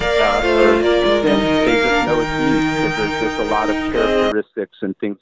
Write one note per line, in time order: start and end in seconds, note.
0.00 0.42 A#3
0.00 0.41 A#4
0.00 0.41 D5
0.00 0.82 F5
0.42 0.80 A3
0.42 1.22 F4
0.42 0.83 C5
0.80 1.01 A#3
0.80 3.93 A#4
0.80 1.23 D5
1.04 1.25 G#3
1.22 1.44 G3
1.22 1.85 D#4
1.22 1.66 D#5
1.44 1.64 D#3
1.65 2.06 A#3
1.65 2.06 F5
1.89 2.07 D4
2.06 3.50 D#3
2.06 4.32 D#4
2.06 3.92 G5
3.50 3.91 D#4
3.93 4.32 C4
3.93 4.32 G#4
3.93 4.32 D#5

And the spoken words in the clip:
uh, or synth, they just know it's me because there's just a lot of characteristics and things